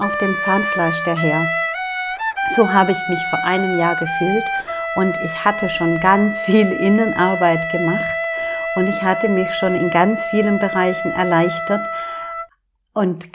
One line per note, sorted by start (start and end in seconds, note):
0.01 1.16 D5
1.16 1.73 E5
1.73 2.17 F#5
2.18 2.33 A5
2.35 2.63 G5
2.63 4.05 F#5
4.05 4.63 G5
4.66 12.49 E5